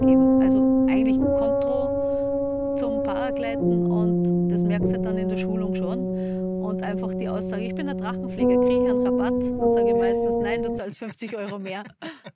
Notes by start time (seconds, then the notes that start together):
0.00 C4
1.21 C#4
3.60 F3
4.81 F#3
8.38 B3
9.58 A#3